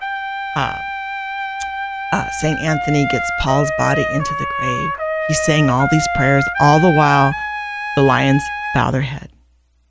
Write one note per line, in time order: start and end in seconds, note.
0.00 2.67 G5
2.67 3.44 F5
3.46 4.19 D#5
4.19 4.96 C#5
4.98 5.75 D#5
5.78 6.55 F5
6.55 7.31 G5
7.31 8.83 G#5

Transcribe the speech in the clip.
Uh, uh, St. Anthony gets Paul's body into the grave. He's saying all these prayers, all the while the lions bow their head